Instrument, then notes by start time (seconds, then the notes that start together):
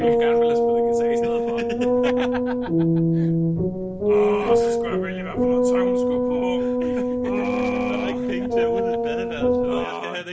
tuba
0.00 A#3
1.77 B3
2.67 E3
3.57 F#3
3.99 G#3
4.46 A#3
4.89 F#3
5.36 B3
8.50 A#3
9.40 B3